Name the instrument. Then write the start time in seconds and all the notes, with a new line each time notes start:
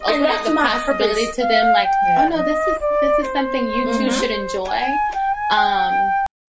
flute
0.00 D#5
1.39 F5
1.83 G5
2.33 D#5
2.80 D5
3.22 C5
4.66 G#5
5.13 G5
5.33 G#5
5.57 G5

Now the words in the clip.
open up the possibility purpose. to them like, Yeah. oh no, this is this is something you two Mhm. should enjoy. Um